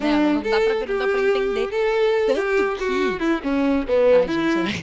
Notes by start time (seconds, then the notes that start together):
0.00 D4
0.43 A4
0.86 G4
1.71 A4
2.35 G4
2.79 F#4
3.19 E4
3.43 C#4
3.87 B3
4.27 E4